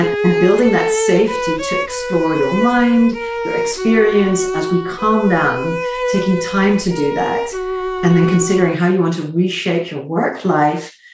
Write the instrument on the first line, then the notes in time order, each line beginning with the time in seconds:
violin
0.00 G#4
0.62 A4
1.27 B4
1.58 C#5
1.87 B4
3.13 A#4
3.76 F#4
4.97 B4
6.89 A#4
7.51 F#4